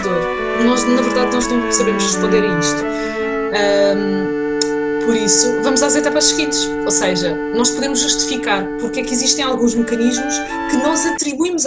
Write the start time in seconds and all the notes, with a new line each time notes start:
0.00 B3 F#4 B4 D5
0.37 A3
0.70 G#3 E4
1.41 A3 A4 C#5
1.77 G3
2.10 F#3 D4 D5
2.44 D3
2.81 A3 E5
3.17 C#4
3.49 D3 D4 F#5
9.76 D4
10.15 G5
10.47 C#4 E4 A5